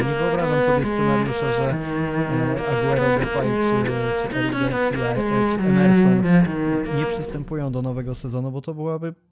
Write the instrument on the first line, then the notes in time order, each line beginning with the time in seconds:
cello
0.00 A#3
0.39 B3
0.83 G#3
1.26 A#3
1.71 D#3
2.56 A#3
2.97 B3
3.23 A#3
3.42 G#3
3.87 A#3
4.31 D#4
4.52 C#4
4.71 B3
4.95 A#3
5.15 G#3
5.58 F#3
6.23 F3
6.45 D#3
6.84 A#3